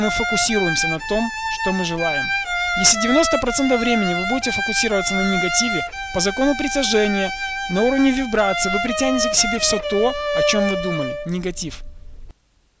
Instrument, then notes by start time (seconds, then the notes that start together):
violin
0.00 F5
0.48 G5
0.99 A5
1.97 G5
2.45 F5
2.94 E5
3.46 F5
4.41 G5
4.90 F5
5.92 G5
8.38 F5
8.87 D#5
9.36 F5
9.57 D#5
9.82 D5